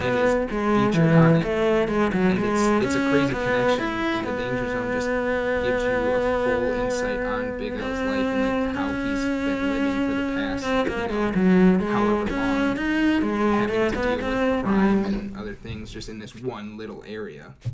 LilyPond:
\new Staff \with { instrumentName = "cello" } { \time 4/4 \tempo 4 = 127 b4 gis4 e4 a4 | gis8 fis8 gis4 cis'4 b4 | e'4 b2.~ | b1~ |
b8 c'2 cis'4.~ | cis'2~ cis'8 c'8 ais8 gis8 | fis4 gis4 cis'4 dis'4 | gis4 a8 b8 c'4 g4 | }